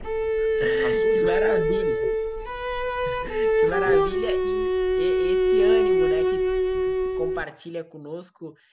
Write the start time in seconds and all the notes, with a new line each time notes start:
0.04 A4
2.45 B4
3.29 A4
3.70 G4
4.10 F#4